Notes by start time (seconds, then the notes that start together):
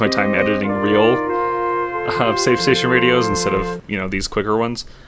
0.00 C4 G4 C5 D#5
0.62 D4 F4 A#4 D5
0.94 D#4
1.27 F4 C5
1.91 A4
2.23 G4
2.56 F3 A4